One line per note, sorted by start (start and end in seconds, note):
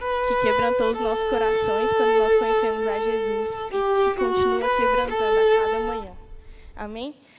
0.00 0.93 B4
0.93 3.70 A4
3.70 4.16 G4
4.17 4.61 F#4
4.61 5.07 B4
5.10 6.03 A4